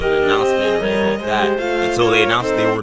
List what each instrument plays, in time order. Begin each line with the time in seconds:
0.00 cello D#4, horn G4, clarinet A#4, violin D#5
0.22 cello D4
0.39 cello C4, clarinet C5
0.61 horn G#4
0.79 cello G3, horn A#4, clarinet C#5
1.19 cello G#3, horn G#4, clarinet C5
1.39 horn G4
1.57 cello A3, horn F4, violin F5
1.99 cello A#3, clarinet A#4, violin C#5
2.37 cello C4, horn D#4, clarinet A4, violin C5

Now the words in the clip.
of an announcement or anything like that until they announced they were